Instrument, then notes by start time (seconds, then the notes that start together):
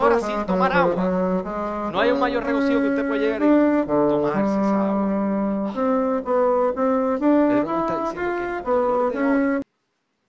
bassoon
0.00 A#3
0.21 G#3
0.46 F#3
0.71 F3
0.95 F#3
1.44 G#3
1.94 C#3
2.40 C#4
3.38 D4
3.86 D3
4.33 G3
5.74 C4
6.24 B3
6.75 C4
7.19 D4
7.65 E4
8.15 F4
8.64 B3
9.13 C#4